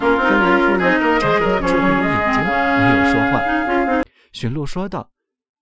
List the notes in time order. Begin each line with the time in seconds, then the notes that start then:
0.00 A#3 C#4 F4 A#4
0.17 C4 D#4
0.38 C#4 F4
0.78 C4 D#4 G#4 D#5
1.00 A#3 A#4
1.20 G#3 G#4 C5
1.39 F#3 A#4
1.59 F3 C#4 G#4 C#5
1.81 F#3
2.01 G#3 D#5
2.24 C4
2.44 C#3 C#4 F5
3.44 D#4
3.66 C#4 F4
3.85 C4 D#4